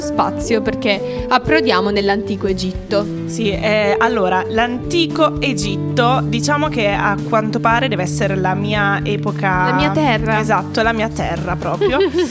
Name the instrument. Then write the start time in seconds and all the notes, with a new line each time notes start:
tuba
0.00 D4
0.49 C4
0.96 B3
1.45 A3
1.91 G3
2.40 F#3
2.88 E3
3.81 A3
4.79 D3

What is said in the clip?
spazio perché approdiamo nell'antico Egitto. Sì, eh, allora, l'antico Egitto, diciamo che a quanto pare deve essere la mia epoca... La mia terra. Esatto, la mia terra proprio.